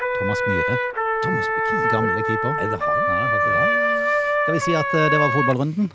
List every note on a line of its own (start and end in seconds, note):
0.00 0.92 B4
0.96 2.80 A4
2.80 4.60 D5
4.60 5.53 C#5